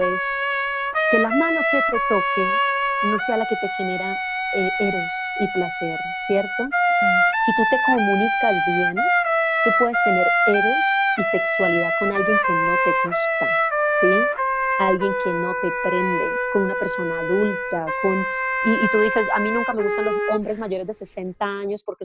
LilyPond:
\new Staff \with { instrumentName = "trumpet" } { \time 4/4 \tempo 4 = 94 cis''4. dis''8 e''4 cis''4~ | cis''4 fis''2.~ | fis''2~ fis''8 f''4 a''8~ | a''8 g''4. f''8 e''4 f''8~ |
f''8 g''4 e''4. d''8 c''8~ | c''8 e''4 d''4 c''4 b'8~ | b'1 | c''2. gis'4 | }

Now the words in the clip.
es que la mano que te toque no sea la que te genera eh, eros y placer, ¿cierto? Sí. Si tú te comunicas bien, tú puedes tener eros y sexualidad con alguien que no te gusta, ¿sí? Alguien que no te prende, con una persona adulta, con... Y, tú dices, a mí nunca me gustan los hombres mayores de 60 años porque